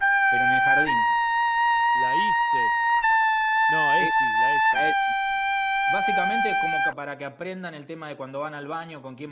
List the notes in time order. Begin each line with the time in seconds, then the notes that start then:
0.00 G5
0.86 A#5
3.02 A5
4.74 G5